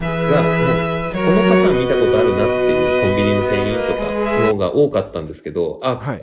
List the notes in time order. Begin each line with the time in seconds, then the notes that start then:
0.00 E3 G#4 B4 E5
1.13 F#3 F#4 A#4 C#5
1.69 B2 B4 D#5
3.41 B3
3.68 A#3
3.97 G#3 G#4
4.25 E5